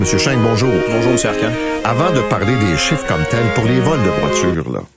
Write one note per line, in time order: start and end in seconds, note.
0.00 0.60 D#3
0.00 0.29 F#4
0.00 0.29 A#4
0.00 2.40 D#5
0.31 0.61 G#4
0.31 0.59 B4
0.59 0.90 D#4
0.59 0.91 F#4
0.59 1.20 A#4
0.90 1.21 C#4
0.90 1.22 F4
1.21 1.53 C4
1.21 1.83 D#4
1.21 1.51 G#4
1.52 1.82 A#3
1.52 1.80 A#4
1.80 2.41 G#3
1.80 3.05 G#4
1.80 2.40 C5
2.40 2.72 C#4
2.40 3.91 C#5
2.40 3.00 F5
2.74 3.04 C4
3.00 3.96 A#4
3.00 3.30 F#5
3.07 3.30 A#3
3.30 3.61 G#3
3.30 3.64 F5
3.64 3.93 F#3
3.64 4.54 D#5
3.91 4.54 G#3
3.91 4.25 G#4
3.91 4.52 C5
4.25 4.54 F#4